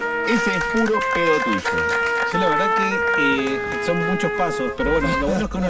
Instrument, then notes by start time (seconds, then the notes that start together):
trumpet
0.00 A#4
0.92 C5
1.64 A#4
2.32 A4
2.91 A#4
3.37 G#4
4.78 A#4
5.00 C5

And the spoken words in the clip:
ese es puro pedo tuyo. Sí, la verdad que eh, son muchos pasos, pero bueno, lo bueno es que uno